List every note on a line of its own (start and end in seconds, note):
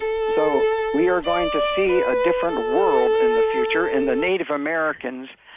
0.00 1.21 A4
1.24 1.85 D5
1.88 2.47 B4
2.47 4.29 A4